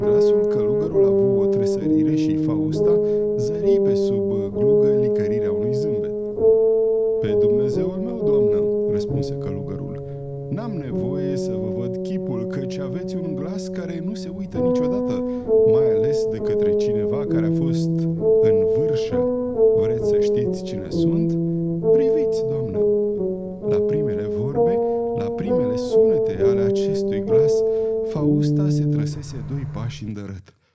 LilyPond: \new Staff \with { instrumentName = "tuba" } { \time 4/4 \tempo 4 = 66 gis4 g4 dis4 gis4 | g4 gis2 a4 | gis8 fis8 gis4 cis2 | fis1 |
b4 a4 gis4 e4 | a4 b8 a8 gis8 fis8 e4 | a4 gis8 fis8 gis4 ais4 | b8 a8 g4 a4 d4 | }